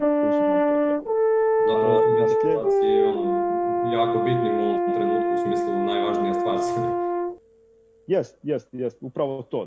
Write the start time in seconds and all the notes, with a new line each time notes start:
0.00 D4
1.05 A4
2.63 G4
3.14 F4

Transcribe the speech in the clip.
koji su nam potrebni. Zapravo su ono, jako bitni u ovom trenutku, u smislu najvažnija stvar. Jest, jest, jest, upravo to.